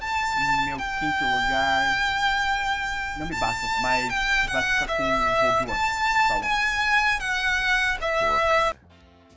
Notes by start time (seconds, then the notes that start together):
0.00 A5
0.78 G5
3.31 A5
4.09 G5
4.47 F#5
4.87 E5
5.68 A5
6.42 G#5
7.19 F#5
8.01 E5